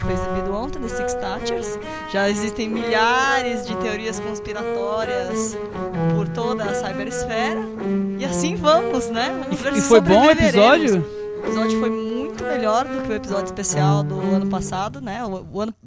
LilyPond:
\new Staff \with { instrumentName = "double bass" } { \time 4/4 \tempo 4 = 131 fis2 b4 ais8 gis8 | dis'4 gis4 ais4 b4 | fis4 gis4 ais4 b8 a8 | gis8 fis8 e4 a8 b8 c'8 b8 |
a4 g4 f4 ais4 | c'4 cis'4 d'4 gis4~ | gis4 a2 b4 | c'4 fis4 d4 g4 | }